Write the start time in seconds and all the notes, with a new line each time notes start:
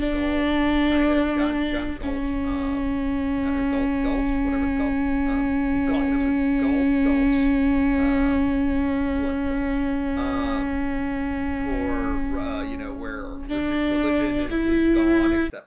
0.00 D4
2.01 C#4
13.48 D4
14.50 E4